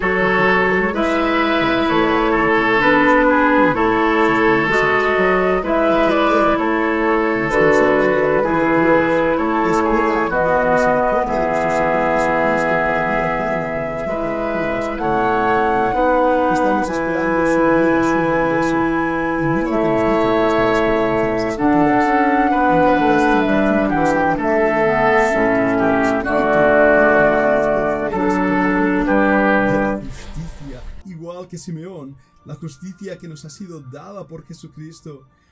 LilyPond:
<<
  \new Staff \with { instrumentName = "flute" } { \time 4/4 \tempo 4 = 64 cis''4 e''4 cis''4 b'4 | cis''4 dis''4 e''8 d''8 cis''4 | b'2 cis''4 dis''4 | e''1 |
fis''2 gis''2~ | gis''4 e''2 fis''4~ | fis''4 e''8 fis''16 g''16 e''2 | d''2 a'4 b'4 | }
  \new Staff \with { instrumentName = "oboe" } { \time 4/4 a'4 b'4. a'4 gis'8 | a'2 b'4 a'4~ | a'4 gis'4 a'8 gis'8 fis'4 | gis'2. b'4 |
cis''4 b'2.~ | b'4 cis''2 a'4 | b'4. g'8 a'4. g'8 | fis'2 a'4 g'4 | }
  \new Staff \with { instrumentName = "clarinet" } { \time 4/4 fis'4 e'2 d'4 | e'4 fis'4 e'2 | fis'4 e'2 b4~ | b2. e'4~ |
e'4 dis'4 e'2~ | e'2. d'4~ | d'2~ d'8 b8 cis'4 | a2 d'2 | }
  \new Staff \with { instrumentName = "bassoon" } { \time 4/4 fis4 gis4 a4 b4 | a4 gis8 fis8 gis4 a4 | d4 e4 a4 b4 | e2. gis4 |
a4 b4 e2~ | e4 a2 d'8 cis'8 | b8 a8 g8 e8 a4 a,4 | d2 fis4 g4 | }
>>